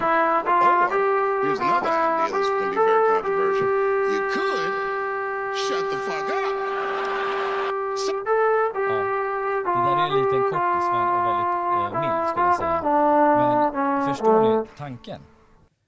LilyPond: \new Staff \with { instrumentName = "trombone" } { \time 4/4 \tempo 4 = 131 e'4 f'4 g'4. f'8 | e'4 g'4 a'4 g'4~ | g'1~ | g'1~ |
g'2 a'4 g'4~ | g'4 f'4 g'4 f'4~ | f'2 e'4 f'8 e'8 | d'2 cis'4 a4 | }